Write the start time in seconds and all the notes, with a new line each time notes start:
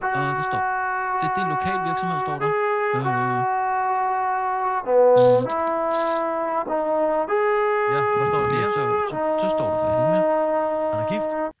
0.02 F#4
2.40 G#4
3.04 F#4
4.85 B3
5.45 E4
6.68 D#4
7.28 G#4
9.10 D#4